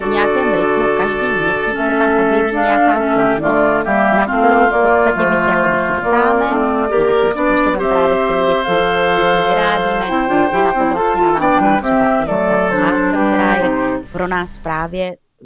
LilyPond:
<<
  \new Staff \with { instrumentName = "flute" } { \time 4/4 \tempo 4 = 137 d''1 | e''4.~ e''16 f''4 e''4 d''16~ | d''8. e''4 f''4 d''4 c''16~ | c''4.~ c''16 d''2~ d''16~ |
d''4.~ d''16 e''2 f''16~ | f''2. g''4~ | g''4 a''4 g''4 e''4 | d''4 c''4 b'4 c''4 | }
  \new Staff \with { instrumentName = "oboe" } { \time 4/4 a'1~ | a'2.~ a'16 g'8 f'16~ | f'8. g'4 f'2~ f'16~ | f'2.~ f'8. ais'16~ |
ais'8. d''4 c''2~ c''16~ | c''1~ | c''4. a'8 d''8 b'8 g'4 | a'2 g'2 | }
  \new Staff \with { instrumentName = "clarinet" } { \time 4/4 fis'1 | cis'4.~ cis'16 d'4 cis'4 a16~ | a8. ais4 c'4 ais4 a16~ | a4.~ a16 ais4 c'4 g'16~ |
g'8. d'4 g'2 a'16~ | a'2. e'8 f'8 | g'8 e'8 a'8 f'8 d'4 c'4 | a4 d'2 dis'4 | }
  \new Staff \with { instrumentName = "bassoon" } { \time 4/4 d1 | a4.~ a16 d'4 a4 d16~ | d8. g4 a4 ais4 f16~ | f4.~ f16 ais4 a4 ais16~ |
ais8. b4 c'2 f16~ | f2. c'8 d'8 | e'8 c'8 f'4 b8 g8 c'4 | fis2 g4 c4 | }
>>